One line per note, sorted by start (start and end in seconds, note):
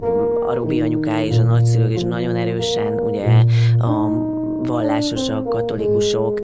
0.01 0.64 A#3
0.64 1.28 D#3
1.29 1.94 A#2
1.95 2.58 F3
2.58 3.23 A#3
3.25 3.86 A#2
3.86 4.82 D#4
4.82 5.14 D4
5.15 5.45 C4
5.45 5.77 A#3
5.78 6.42 G#3